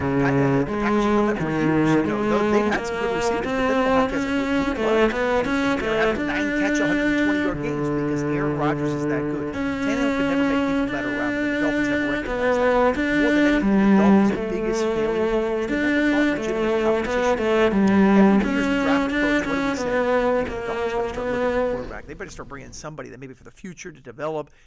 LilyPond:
\new Staff \with { instrumentName = "cello" } { \time 4/4 \tempo 4 = 88 cis4 gis4 dis4 gis4 | ais4 c'4 cis'4 a8 b8 | cis'8 a8 d'2 d4~ | d2 cis'2 |
d'2 b4 d'4 | g4 a2 d'4 | a4 b8 a8 g4 cis'4 | d'8 cis'8 b4 ais4 b4 | }